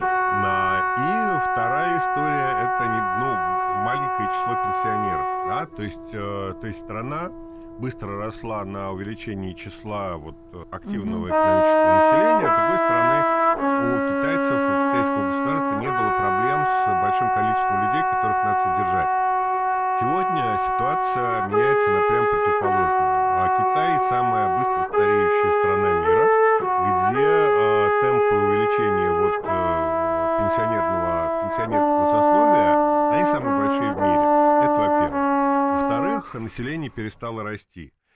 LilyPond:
\new Staff \with { instrumentName = "trombone" } { \time 4/4 \tempo 4 = 53 fis'1~ | fis'4 e'2.~ | e'2 dis'4 e'4 | cis'2 fis'2~ |
fis'2. gis'4 | fis'2 gis'4 a'8 fis'8 | gis'2 e'2 | d'4. cis'8 d'4 cis'4 | }